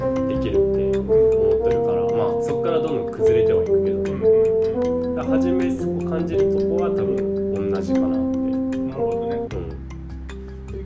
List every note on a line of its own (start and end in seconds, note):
0.00 0.51 C4
0.51 1.04 G3
1.07 1.60 A3
1.60 3.17 A#3
3.18 3.67 A3
3.67 4.19 G3
4.21 4.73 A3
4.73 5.26 B3
5.26 5.78 C4
5.79 6.31 F3
6.32 7.87 G3
7.87 8.92 C4
8.97 9.47 A#3